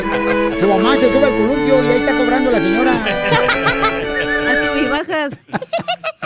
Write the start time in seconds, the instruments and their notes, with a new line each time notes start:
0.00 cello G#3, viola E4, violin B4
0.50 cello A3, violin A4 C#5
1.01 cello A2
1.50 cello D3, viola D4, violin F#5
1.99 cello D4
2.51 cello C#4, viola E4, violin G5
2.85 violin A5
3.00 cello B3, viola B4, violin D5 G5
3.50 cello C#4, viola A4, violin E5
4.03 cello D4, violin D5 F#5